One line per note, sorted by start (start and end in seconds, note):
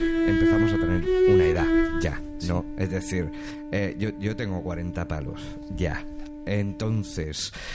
0.00 1.03 E4
1.03 1.54 F#4
1.57 2.07 E4
2.07 7.24 D4